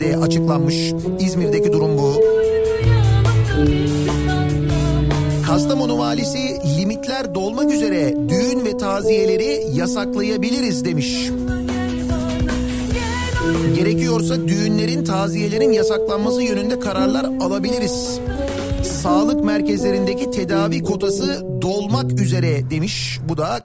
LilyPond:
\new Staff \with { instrumentName = "tuba" } { \time 4/4 \tempo 4 = 85 e4. fis8 gis4 a4 | a,4 d2~ d8. d'16~ | d'8. cis'2 d'4 b16~ | b8. a4 b2~ b16~ |
b2. e4~ | e2 a4 b4 | c'4 b4 cis'4 d'4 | b4 e8 fis16 g16 fis4 b,4 | }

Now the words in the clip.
de açıklanmış. İzmir'deki durum bu. Kastamonu valisi limitler dolmak üzere düğün ve taziyeleri yasaklayabiliriz demiş. Oyun Gerekiyorsa düğünlerin, taziyelerin yasaklanması yönünde kararlar alabiliriz. Sağlık merkezlerindeki tedavi kotası dolmak üzere demiş. Bu da